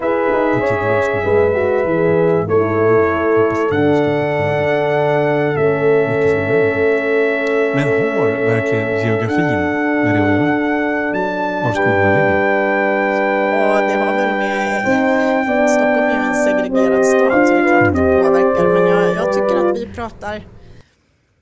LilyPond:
<<
  \new Staff \with { instrumentName = "trumpet" } { \time 4/4 \tempo 4 = 97 e''1 | cis''2 fis''2~ | fis''4 e''2.~ | e''2. fis''4~ |
fis''2 a''4 g''4~ | g''1~ | g''2. dis''4 | f''4 dis''8 d''2~ d''8 | }
  \new Staff \with { instrumentName = "horn" } { \time 4/4 b'4 cis''4 b'2 | a'1~ | a'1~ | a'1~ |
a'2. b'4~ | b'1 | c''4 d''2 c''4~ | c''8 b'8 c''2 b'4 | }
  \new Staff \with { instrumentName = "horn" } { \time 4/4 gis'2~ gis'8 fis'8 gis'4 | e'2 d'2~ | d'4 cis'2.~ | cis'2. d'4~ |
d'1~ | d'1 | dis'4 d'2 g'4 | f'4 g'4 gis'4 g'8 f'8 | }
  \new Staff \with { instrumentName = "tuba" } { \time 4/4 e'8 dis'8 cis'4 gis4 e4 | a2 d2~ | d4 a2.~ | a2. d'4~ |
d'2 fis4 g4~ | g1 | c'4 b2 c'4 | d'4 c'4 f4 g4 | }
>>